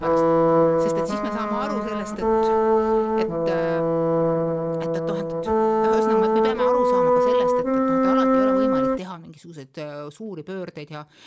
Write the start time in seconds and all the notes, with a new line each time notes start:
0.00 E3
1.07 G#3
2.20 A3
3.27 E3
5.44 A3
6.56 B3
7.63 C4